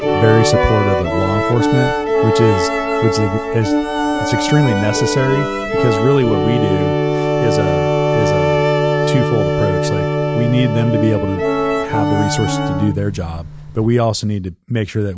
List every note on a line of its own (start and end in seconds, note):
0.00 0.51 D3
0.00 1.05 F#4
0.00 0.52 A4
0.00 1.03 D5
0.51 1.03 B3
0.51 1.04 B4
1.03 1.55 C#4
1.03 1.55 E4
1.03 4.62 A4
1.03 1.55 E5
1.55 2.06 D4
1.55 2.07 D4
1.55 2.05 F#5
2.05 3.62 A3
2.05 3.63 C#4
2.05 3.61 E5
3.61 4.13 D4
3.61 5.70 D4
3.61 5.16 F#5
4.13 4.65 C#4
4.62 4.91 B3
4.62 5.65 B4
4.93 5.17 A3
5.16 5.68 G3
5.16 6.19 E5
5.68 6.20 A3
5.68 6.19 C#4
5.68 12.94 A4
6.19 10.88 D3
6.19 11.37 F#4
6.19 11.37 D5
10.88 11.36 D4
11.36 11.88 A3
11.36 11.88 C#4
11.36 11.88 E5
11.88 12.93 D3
11.88 12.40 D4
11.88 12.91 F#5
12.41 12.93 C#4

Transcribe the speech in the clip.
very supportive of law enforcement, which is which is it's extremely necessary because really what we do is a is a twofold approach. Like we need them to be able to have the resources to do their job, but we also need to make sure that